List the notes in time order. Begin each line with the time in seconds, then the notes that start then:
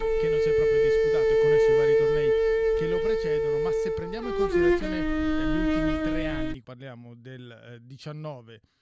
0.00 A4
4.22 G4
4.51 F4
4.81 D#4